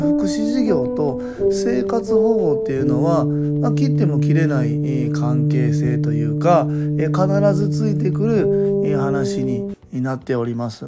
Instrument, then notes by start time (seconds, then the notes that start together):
tuba
0.00 D4
0.66 B3
1.39 G3
2.06 A3
2.77 D3
8.36 G3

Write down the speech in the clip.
福祉事業と生活保護っていうのは、まあ、切っても切れない、え、関係性というか、え、必ずついてくる、え、話になっております。